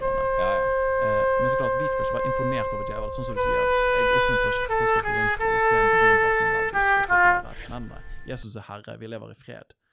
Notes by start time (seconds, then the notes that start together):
0.00 C5
3.35 B4
4.69 A4
5.03 G#4
5.39 A4
6.73 G4
7.08 F4